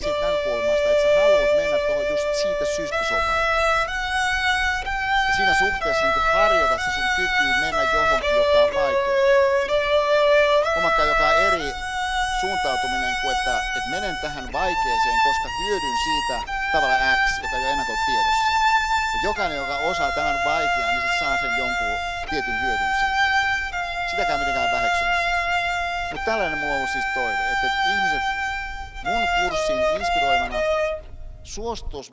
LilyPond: \new Staff \with { instrumentName = "violin" } { \time 4/4 \tempo 4 = 62 d''2. e''4 | fis''4 g''4 e''4 fis''4 | e''8 d''8 cis''4 d''4 e''4 | fis''2. a''4 |
ais''4 g''4 a''2 | f''2. g''4~ | g''8 f''2~ f''8 g''4~ | g''2 f''8 dis''8 f''8 dis''8 | }